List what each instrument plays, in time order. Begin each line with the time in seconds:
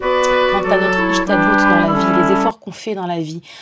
0.00 bassoon B3, clarinet F#4, oboe B4, flute D5
0.63 bassoon F#3, oboe A4
0.94 clarinet E4, flute C#5
1.25 bassoon G3, clarinet D4, oboe G4, flute B4
1.87 clarinet C#4, oboe E4, flute A4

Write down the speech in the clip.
quant à notre ishtadlut dans la vie, les efforts qu'on fait dans la vie.